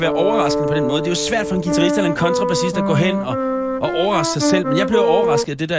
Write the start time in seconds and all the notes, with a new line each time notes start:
0.00 D3
1.64 D4
2.17 B3
2.71 G3
3.29 C4
3.82 F4
4.09 E4
4.39 D4
4.62 C4
4.89 A#3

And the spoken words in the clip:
være overraskende på den måde. Det er jo svært for en guitarist eller en kontrabassist at gå hen og, og overraske sig selv. Men jeg blev overrasket af det der.